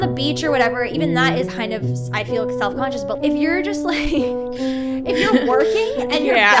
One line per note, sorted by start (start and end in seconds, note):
0.00 0.44 B2
0.44 0.90 B3
0.93 1.37 E3
1.37 1.80 F#3
1.80 2.26 B2
2.28 2.74 B3
2.75 3.20 C#4
3.20 4.11 D4
4.17 4.57 B3
4.57 5.03 C4
5.05 5.48 B3
5.48 5.94 A3
5.95 6.41 B3